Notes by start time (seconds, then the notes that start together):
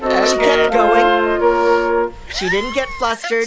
0.00 C4 F#4 A4 D#5
0.36 A#3 A#4
0.69 A3 F4 C5 F5
1.22 D#5
1.39 A#3 A#4 C#5